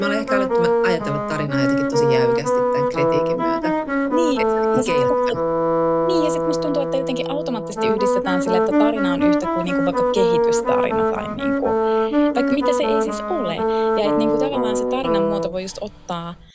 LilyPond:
\new Staff \with { instrumentName = "bassoon" } { \time 4/4 \tempo 4 = 124 cis'8 c'8 ais4 gis4 cis'4 | ais4 b4 e4 e'8 dis'8 | cis'8 b8 a4 b4 e4~ | e1 |
a8 b8 cis'8 a8 d'8 cis'8 d'8 e'8 | cis'8 b8 ais4 b8 a8 gis8 cis'8 | a4 d'8 cis'8 b8 a8 gis4 | a4 d4 b,4 e4 | }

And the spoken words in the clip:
me ollaan ehkä alettu ajatella tarinaa jotenkin tosi jäykästi tämän kritiikin myötä. Niin, sitten niin, ja sitten musta tuntuu, että jotenkin automaattisesti yhdistetään sille, että tarina on yhtä kuin, niin kuin vaikka kehitystarina tai niin kuin, vaikka mitä se ei siis ole. Ja että niin kuin tavallaan se tarinan muoto voi just ottaa,